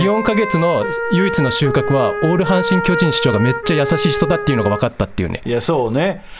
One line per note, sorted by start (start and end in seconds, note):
0.00 0.80 C5
0.80 1.61 A#4
1.63 2.42 G#4
2.42 3.63 A#4
3.63 4.84 G#4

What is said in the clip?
祇園花月の唯一の収穫は、オール阪神巨人市長がめっちゃ優しい人だっていうのが分かったっていうね。いや、そうね。